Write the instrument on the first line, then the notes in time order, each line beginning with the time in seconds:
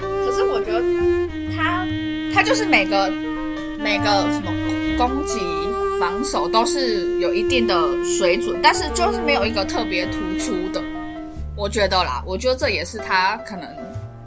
viola
0.00 G4
0.67 F4
1.28 D#4
3.79 D4
4.43 D#4
5.06 G4
6.34 F4
8.88 A#3
9.48 D#4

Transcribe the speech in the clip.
可是我觉得他他就是每个每个什么攻击防守都是有一定的水准，但是就是没有一个特别突出的。我觉得啦，我觉得这也是他可能